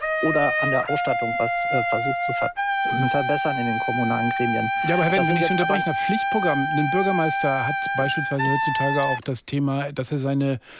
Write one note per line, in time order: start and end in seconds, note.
0.00 0.83 D#5
0.86 2.53 F5
2.56 8.38 G5
8.38 9.19 A5